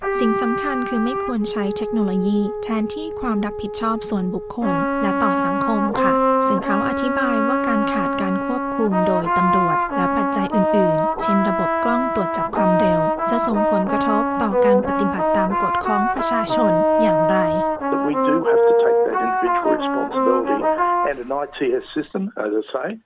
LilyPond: \new Staff \with { instrumentName = "trombone" } { \time 4/4 \tempo 4 = 91 g'2 gis'2~ | gis'2. cis'4~ | cis'4 c'4 cis'2~ | cis'4. dis'8 f'4 cis'4 |
dis'4 e'2 dis'4 | e'8 dis'8 cis'4 b8 cis'8 dis'8 f'8 | fis'8 e'8 dis'2 cis'8 c'8 | ais4 fis'8 f'16 dis'16 cis'8 c'8 cis'16 dis'16 f'8 | }